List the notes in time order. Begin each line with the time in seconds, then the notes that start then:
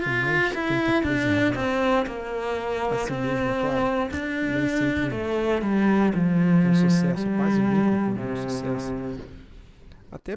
0.00 F4
0.54 E4
1.03 D4
1.54 C4
2.06 A#3
3.08 C4
4.10 D4
5.10 A3
5.61 G3
6.14 F3
7.15 G3
8.15 C3